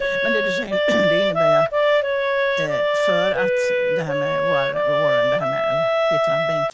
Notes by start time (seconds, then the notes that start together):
0.00 C#5
0.70 D5
1.34 E5
1.71 D5
2.03 C#5
2.68 D5
3.35 B4
4.07 C#5
4.74 D5
5.40 E5